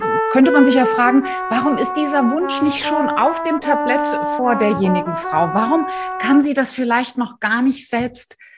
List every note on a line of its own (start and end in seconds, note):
0.00 0.40 A4
0.43 0.81 B4
0.81 1.01 A4
1.02 1.22 G4
1.22 2.39 F#4
2.39 2.79 C#4
2.82 3.21 D4
3.21 3.61 E4
3.62 4.43 D4
4.43 4.83 C#4
4.85 5.05 D4
5.05 5.23 E4
5.23 6.43 F#4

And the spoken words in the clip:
könnte man sich ja fragen, warum ist dieser Wunsch nicht schon auf dem Tablett vor derjenigen Frau? Warum kann sie das vielleicht noch gar nicht selbst